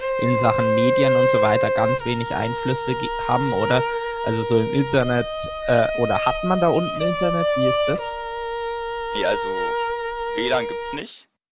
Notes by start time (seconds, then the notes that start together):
0.00 C5
2.00 A#4
5.01 D#5
6.99 D5
7.98 A#4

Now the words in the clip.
in Sachen Medien und so weiter ganz wenig Einflüsse haben, oder? Also so im Internet, äh, oder hat man da unten Internet? Wie ist das? Ja, also WLAN gibt es nicht,